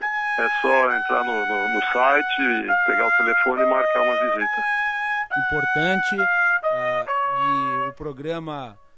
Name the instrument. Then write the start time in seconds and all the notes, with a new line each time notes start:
trumpet
0.00 G#5
0.89 F#5
2.67 F5
3.56 D#5
4.39 G#5
5.30 F#5
6.17 F5
6.62 D#5
7.06 C#5